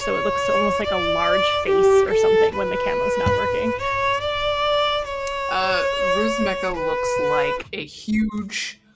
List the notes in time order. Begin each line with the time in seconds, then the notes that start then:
0.00 C#5
0.83 D5
1.66 G4
2.09 A4
2.52 B4
3.78 C#5
4.20 D5
5.05 C#5
6.75 B4